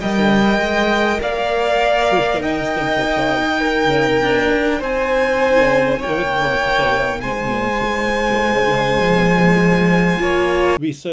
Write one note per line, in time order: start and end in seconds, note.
0.00 0.58 G3
0.00 3.62 A#4
0.00 1.20 D#5
0.00 1.20 G5
0.58 1.18 G#3
1.21 2.40 A#3
1.21 2.41 D5
1.21 2.42 F5
2.40 4.20 D#4
2.40 3.60 D#5
2.40 4.82 G5
3.60 8.42 D#4
3.60 4.79 A#4
4.21 4.80 D4
4.79 6.00 C4
4.79 5.99 C5
4.79 6.02 G#5
5.99 7.23 A#3
5.99 7.19 C#5
5.99 7.21 G5
7.21 9.00 G#3
7.21 10.21 C5
7.21 10.77 G#5
8.42 10.18 G#3
9.00 10.19 F3
10.18 10.77 A#3
10.18 10.77 F4
10.18 10.77 C#5